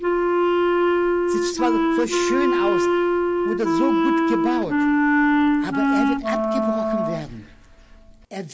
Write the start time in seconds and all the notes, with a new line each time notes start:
0.00 F4
1.54 E4
2.08 F4
3.61 E4
4.66 D4
5.68 C#4
6.20 A3